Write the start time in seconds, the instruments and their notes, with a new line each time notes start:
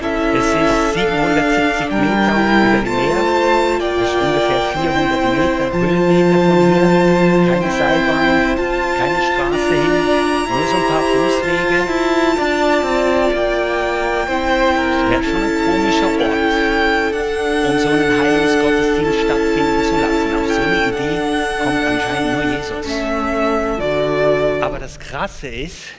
0.00 cello C#4, viola E4, violin A4 E5
0.93 cello D4, viola D4, violin F5
1.90 cello G3, violin A#4 G5
2.35 viola E4
2.83 cello A3, viola F4, violin C5 A5
3.79 cello A#3, violin D5 G5
4.74 cello C4, viola E4, violin C5
5.72 cello F3, viola F4, violin A5
7.60 viola C4, cello E4, violin G5
8.56 viola F4, cello F4, violin A5
9.50 cello D4, violin D5 A#5
10.45 cello E4, viola G4, violin C5
11.41 cello F4, viola F4, violin A5
11.87 cello E4
12.37 cello D4, violin D5
12.82 cello C4
13.33 cello A#3, violin G5
14.27 cello C4, viola E4, violin C5
14.76 violin A#4
15.21 cello C#4, violin A4 A5
16.19 violin G5
17.12 cello D4, viola D4, violin F#5
19.03 cello C#4, viola E4, violin A5
20.48 violin G5
20.92 cello D4, viola D4, violin F#5
22.83 cello A3, viola C#4, violin E5
23.77 cello D3, viola F#4, violin D5